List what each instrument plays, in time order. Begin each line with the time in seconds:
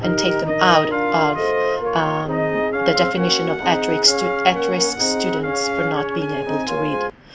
0.00 tuba D#3, trombone D#4, horn G4, trumpet A#4
0.44 tuba D#4, horn A#4, trumpet D#5
0.88 tuba D4, trombone F4, trumpet F5
1.35 tuba A3, horn C5, trumpet D#5
1.79 tuba A#3, horn A#4, trumpet C#5
2.24 tuba C4, trombone D#4, horn G#4
2.31 trumpet D#5
2.71 tuba C#4, trombone C#4, trumpet F5
2.92 trombone C4
3.14 tuba A#3, trombone C#4, horn F#4, trumpet F#5
3.61 tuba C4, trombone D#4, horn G#4
4.03 tuba C#4, trombone C#4, trumpet F5
4.51 tuba A#3, horn A#4, trumpet F#5
4.96 tuba C4, trombone D#4, horn G#4
5.42 trombone C#4, tuba C#4, trumpet F5
5.95 trumpet C#5
6.21 trumpet G#5
6.45 tuba C4, trombone D#4
6.66 tuba A#3, trombone F4, horn C#5
6.87 tuba G#3, horn C5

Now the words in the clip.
and take them out of um, the definition of at-risk, stu- at-risk students for not being able to read.